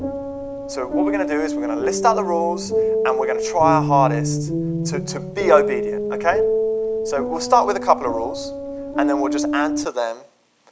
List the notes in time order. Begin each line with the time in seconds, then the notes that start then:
0.00 C#4
0.90 D4
1.79 G3
2.69 A3
3.60 D3
4.47 E3
4.91 F#3
5.39 G#3
6.31 A3
7.16 B3
8.06 C#4
8.93 D4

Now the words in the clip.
So, what we're going to do is we're going to list out the rules and we're going to try our hardest to, to be obedient, okay? So, we'll start with a couple of rules and then we'll just add to them